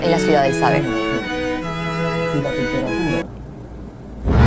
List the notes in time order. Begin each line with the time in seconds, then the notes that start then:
0.00 F#3 D#4 A4 F#5
0.42 E3 E4 G#4 G#5
0.81 A3 C#5 F#5
1.21 B3 D#4 B4
1.61 E3 G#4 E5
2.43 B3 D#4 F#5
2.83 G#3 E4 G#5
3.04 E3 C#5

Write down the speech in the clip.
en la ciudad del Saber. Si la temperatura...